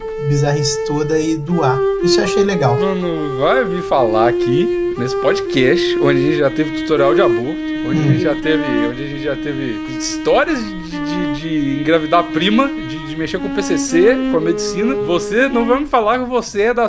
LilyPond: \new Staff \with { instrumentName = "viola" } { \time 4/4 \tempo 4 = 121 a'2. g'4 | f'8 g'8 gis'4 g'2 | f'2 g'4 f'4~ | f'4 dis'4 f'4 dis'4~ |
dis'4 d'4 dis'2~ | dis'2 d'4 dis'4~ | dis'2. cis'4 | c'4 gis2 cis'4 | }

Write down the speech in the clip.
bizarrice toda e doar. Isso eu achei legal. Não vai me falar aqui nesse podcast, onde a gente já teve tutorial de aborto, onde hum. a gente uhum. já teve, onde a gente já teve histórias de, de, de engravidar prima, de, de, mexer com PCC, com a medicina. Você não vai me falar que você é da